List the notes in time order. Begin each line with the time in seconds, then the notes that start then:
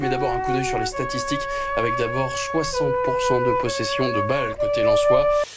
0.00 F#4
0.91 C#5
2.73 B4
3.64 C#5
4.57 D5